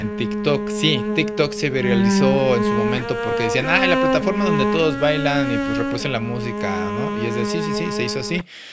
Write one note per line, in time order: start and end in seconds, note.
0.01 1.79 G#3
1.79 2.37 G3
2.37 2.97 G#3
3.00 3.60 A#3
3.62 4.19 C4
4.19 4.79 G#3
4.79 5.98 C#4
5.98 8.38 G#3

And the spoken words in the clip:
en TikTok. Sí, TikTok se viralizó en su momento porque decían, ah, la plataforma donde todos bailan y pues reproducen la música, ¿no? Y es de, sí, sí, sí, se hizo así.